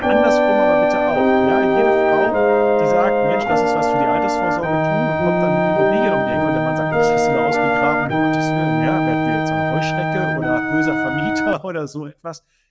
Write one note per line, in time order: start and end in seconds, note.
0.00 1.18 B3
0.00 1.14 D4
0.00 1.15 D5
0.00 2.32 G5
1.14 1.74 C4
1.14 3.45 D#4
1.14 2.30 G4
1.74 2.32 A#3
2.32 3.47 G#3
2.32 3.45 C5
2.32 4.62 F5
3.45 4.61 A#3
3.45 4.62 D4
3.45 11.53 A#4
4.61 5.18 D#3
4.61 7.50 D#4
4.61 6.92 G5
5.18 5.75 F3
5.75 6.32 G3
6.33 6.90 D#3
6.92 8.07 A#3
6.92 8.07 F5
7.53 8.10 D4
8.09 10.40 D#3
8.09 11.53 D#4
8.09 10.40 G5
10.40 11.53 D#4
10.40 11.53 F#5